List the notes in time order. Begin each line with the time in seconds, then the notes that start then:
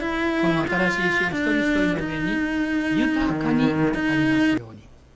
0.00 E4
0.67 F4
1.31 D4
1.99 D#4
3.29 D#3
3.93 D#4